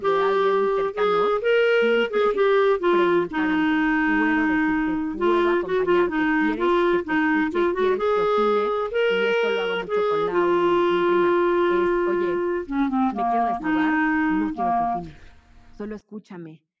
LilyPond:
\new Staff \with { instrumentName = "clarinet" } { \time 4/4 \tempo 4 = 128 g'2 gis'4 ais'4~ | ais'8 gis'8 g'4 f'4 dis'4~ | dis'2. f'4 | fis'8 f'8 dis'4 f'4 dis'4 |
f'8 fis'8 gis'2 ais'4~ | ais'4 gis'4 f'2~ | f'2. cis'8 c'8 | ais4 dis'2 ais4 | }